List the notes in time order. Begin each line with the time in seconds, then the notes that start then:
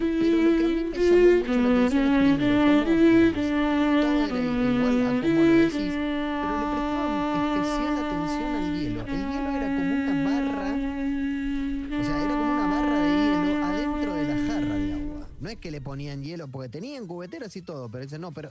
0.00 E4
0.95 F4
1.46 B3
1.90 C#4
2.39 D4
2.85 E4
3.34 D4
4.29 B3
5.23 E4
5.71 D4
9.05 C#4
11.89 D4